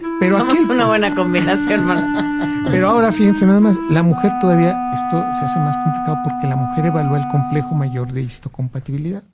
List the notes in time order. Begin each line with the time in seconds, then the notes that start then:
0.00 E4
1.02 D4
3.02 D#4
3.58 E4
4.07 B3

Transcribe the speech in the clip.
pero Somos aquí, el- una buena combinación, hermana. pero ahora fíjense nada más, la mujer todavía esto se hace más complicado porque la mujer evalúa el complejo mayor de histocompatibilidad.